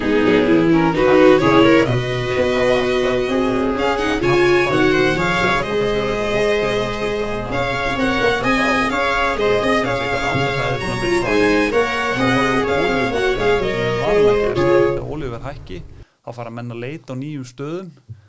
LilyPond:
<<
  \new Staff \with { instrumentName = "violin" } { \time 4/4 \tempo 4 = 128 gis'4. ais'8 b'4 cis''4 | dis''1 | f''8 fis''8 gis''4 fis''4 f''4 | dis''1 |
f''4 fis''4 gis''4 f''4 | dis''4 f''2 ais''4 | gis''4 fis''2 f''4 | fis''8 f''8 dis''2 cis''4 | }
  \new Staff \with { instrumentName = "viola" } { \time 4/4 dis'4 e'4 fis'4 gis'8 ais'8 | b'2. gis'4~ | gis'4 cis''4. c''8 cis''4 | c''1 |
cis''2 dis''4 cis''4 | c''8 dis''8 cis''2. | c''4 cis''4 dis''4 cis''4~ | cis''2~ cis''8 c''8 gis'4 | }
  \new Staff \with { instrumentName = "viola" } { \time 4/4 b4. cis'8 dis'4 e'4 | fis'1 | cis'8 dis'8 f'4 fis'4 gis'4~ | gis'1~ |
gis'4 ais'4 gis'2~ | gis'2. fis'8 f'8 | dis'4 ais'4 gis'2 | fis'8 gis'8 ais'4 gis'8. fis'16 f'4 | }
  \new Staff \with { instrumentName = "tuba" } { \time 4/4 gis8 fis8 e4 dis4 cis4 | b,4 b2 c'4 | cis'4 cis4 dis4 f8 fis8 | gis1 |
cis'4 c'8 ais8 c'4 cis'4 | gis8 c'8 cis'4 cis4 fis4 | gis4 ais4 c'4 cis'8 c'8 | ais8 gis8 fis4 gis4 cis4 | }
>>